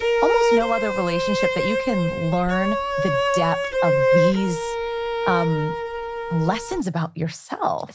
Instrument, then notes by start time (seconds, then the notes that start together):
violin
0.00 A#4
0.60 C5
2.49 C#5
3.72 C5
4.34 A#4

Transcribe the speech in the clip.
almost no other relationship that you can learn the depth of these um, lessons about yourself.